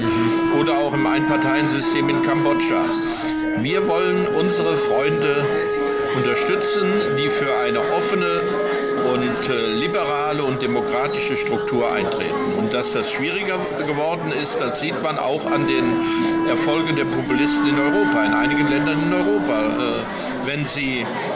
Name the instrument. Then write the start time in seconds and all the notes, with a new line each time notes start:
clarinet
0.00 E4
0.88 D#4
1.79 E4
3.17 D#4
3.64 G#4
15.44 E4
17.25 D4